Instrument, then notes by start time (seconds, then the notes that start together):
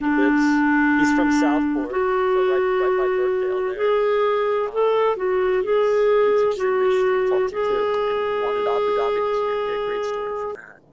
clarinet
0.00 D4
1.90 F#4
3.75 G#4
4.72 A4
5.16 F#4
5.62 G#4
6.55 F#4
7.51 G#4